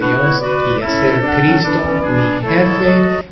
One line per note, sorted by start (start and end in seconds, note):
0.00 0.80 B3
0.00 0.19 D4
0.00 0.40 F#4
0.00 0.19 B4
0.20 0.40 E4
0.20 0.40 C#5
0.40 0.80 F#4
0.40 0.80 B4
0.40 0.80 D5
0.80 1.20 C#4
0.80 1.21 E4
0.80 2.01 A4
0.80 1.21 E5
1.20 1.40 D4
1.20 1.42 D4
1.20 1.62 F#5
1.42 1.63 F#3
1.42 1.61 C#4
1.61 2.41 B3
1.61 1.81 D4
1.61 2.43 D5
1.82 2.02 C#4
2.01 2.43 D4
2.01 2.41 G#4
2.41 2.61 A3
2.41 2.84 E4
2.41 3.21 A4
2.41 2.83 C#5
2.63 2.84 G#3
2.83 3.21 F#3
2.83 3.21 F#4
2.83 3.21 D#5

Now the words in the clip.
Dios y hacer Cristo mi jefe,